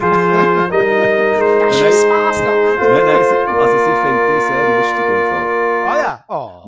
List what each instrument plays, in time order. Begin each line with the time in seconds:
0.00 tuba F3, trombone F4, horn G#4, trumpet C5
0.69 tuba G3, trombone D#4, horn A#4, trumpet D#5
1.36 tuba G#3, trumpet C5
1.73 horn G#4
2.76 tuba A3, trombone F4, horn C5
3.46 tuba A#3, horn A#4, trumpet D5